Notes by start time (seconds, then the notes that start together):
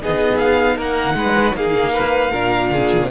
0.00 B3 D#4 G#4 D#5
0.38 F5
0.76 A#3 A#4 F#5
1.14 G#3 B4
1.54 A#3 G#4 F5
1.93 B4
2.31 A#2 D4 A#4
2.72 G#4